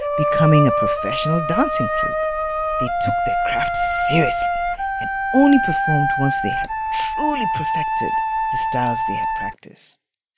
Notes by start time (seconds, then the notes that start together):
0.00 D5
0.95 D#5
2.86 F5
4.76 G5
6.67 A5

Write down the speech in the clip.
becoming a professional dancing troupe. They took their craft seriously and only performed once they had truly perfected the styles they had practiced.